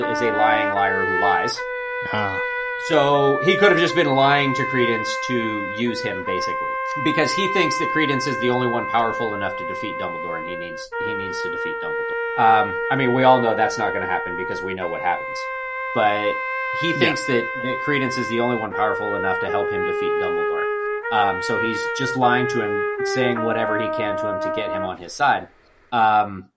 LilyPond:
\new Staff \with { instrumentName = "trumpet" } { \time 4/4 \tempo 4 = 77 d'4 a'4 b'2 | d''4 c''2~ c''8 b'8 | c''1~ | c''2 ais'2~ |
ais'2. c''4~ | c''1 | ais'4 gis'2 ais'4~ | ais'8 gis'4 g'8 dis'2 | }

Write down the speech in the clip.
is a lying liar who lies. Ah. So he could have just been lying to Credence to use him, basically, because he thinks that Credence is the only one powerful enough to defeat Dumbledore, and he needs he needs to defeat Dumbledore. Um, I mean, we all know that's not going to happen because we know what happens. But he thinks that that Credence is the only one powerful enough to help him defeat Dumbledore. Um, so he's just lying to him, saying whatever he can to him to get him on his side. Um,